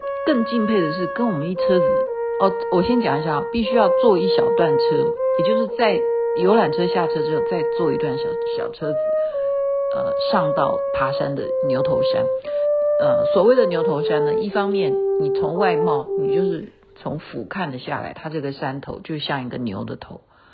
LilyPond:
\new Staff \with { instrumentName = "horn" } { \time 4/4 \tempo 4 = 116 cis''2. c''4 | ais'2. c''4 | ais'2 c''4 ais'4~ | ais'1~ |
ais'4 dis''4 cis''2~ | cis''2 c''2 | d''2 c''8 ais'8 a'4 | g'2 a'4 g'4 | }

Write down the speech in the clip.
更敬佩的是跟我们一车子哦，我先讲一下，必须要坐一小段车，也就是在游览车下车之后再坐一段小小车子，呃，上到爬山的牛头山。呃，所谓的牛头山呢，一方面你从外貌，你就是从俯瞰的下来，它这个山头就像一个牛的头。